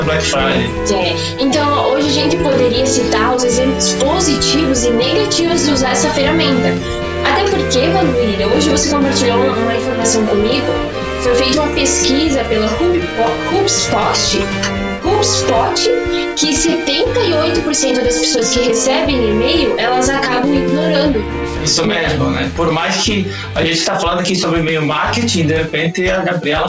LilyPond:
<<
  \new Staff \with { instrumentName = "violin" } { \time 4/4 \tempo 4 = 88 b'2 cis''4 b'4 | a'4 d''4 e''4 d''4 | e''4 f''4 d''4 c''4 | d''4 ais'4 c''4 d''4 |
dis''4 f''2 g''4 | f''4 g''8 f''8 dis''4 f''4 | g''4 gis''4 g''4 f''8 dis''8 | cis''4 c''8 cis''16 dis''16 c''4 ais'4 | }
  \new Staff \with { instrumentName = "violin" } { \time 4/4 gis'8 a'8 b'4. a'4 gis'8 | e'4 a'4 g'4 f'4 | ais'4 a'4 f'4 g'4 | a'4 g'4. f'4. |
c''4 ais'4 d''4 dis''4 | d''2 c''4 ais'4~ | ais'2. c''4 | ais'4. a'16 g'16 a'4 f'4 | }
  \new Staff \with { instrumentName = "viola" } { \time 4/4 e'2. d'4 | cis'4 d'4. cis'8 d'4 | c'8 ais8 c'4 ais2 | a4 d'4 c'4 ais8 d'8 |
g'4 f'4 ais'2~ | ais'4 b'4 g'4 f'4 | dis'4 ais4 dis'4 c'4 | f'4 fis'8 c'8 f'8 dis'8 d'4 | }
  \new Staff \with { instrumentName = "cello" } { \time 4/4 e8 fis8 gis8 e8 a4 e4 | a,4 fis4 e4 d4 | g4 f4 ais4 e4 | fis4 g4 a4 ais4 |
c'4 d'4 ais4 dis'4 | ais8 gis8 g4 c'4 d'4 | dis'4 d'4 dis'4 a4 | ais4 dis4 f4 ais,4 | }
>>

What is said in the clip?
a Black Friday. É, então hoje a gente poderia citar os exemplos positivos e negativos de usar essa ferramenta. Até porque, Valuíra, hoje você compartilhou uma informação comigo. Foi feita uma pesquisa pela HubSpot HubSpot que 78% das pessoas que recebem e-mail, elas acabam ignorando. Isso mesmo, né? Por mais que a gente está falando aqui sobre e-mail marketing, de repente a Gabriela